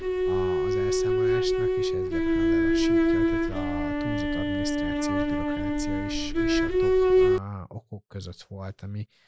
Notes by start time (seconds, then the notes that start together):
0.00 F#4
2.10 E4
3.53 D4
6.34 E4
6.69 F#4